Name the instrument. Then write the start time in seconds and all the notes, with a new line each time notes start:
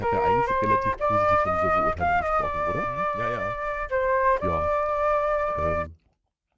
flute
0.01 A#4
0.46 C5
0.99 D5
1.45 D#5
1.99 F5
2.22 D#5
2.42 D5
3.89 C5
4.39 D5